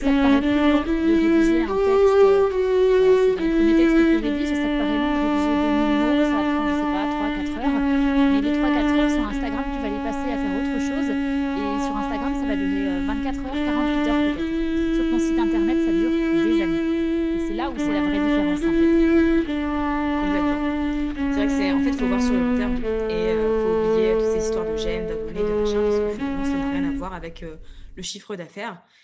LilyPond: \new Staff \with { instrumentName = "viola" } { \time 4/4 \tempo 4 = 71 cis'8 d'8 e'4 g'4 fis'4 | e'4 d'2.~ | d'4 cis'4 d'4 cis'4~ | cis'1 |
d'4 e'2.~ | e'4 d'4 e'4 d'4~ | d'4 cis'4 b4 a4~ | a2 gis4 cis'4 | }